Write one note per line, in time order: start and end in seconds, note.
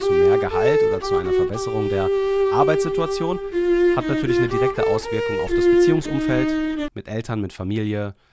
0.00 0.48 G4
0.50 1.00 A4
1.00 1.24 G4
1.24 1.49 F#4
1.53 3.52 G4
3.52 4.00 F4
4.00 4.25 D#4
4.26 4.49 F4
4.49 4.74 G4
4.75 5.00 A4
5.02 5.48 A#4
5.48 5.98 F4
6.05 6.77 D#4
6.77 6.88 D4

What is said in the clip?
zu mehr Gehalt oder zu einer Verbesserung der Arbeitssituation, hat natürlich eine direkte Auswirkung auf das Beziehungsumfeld mit Eltern, mit Familie,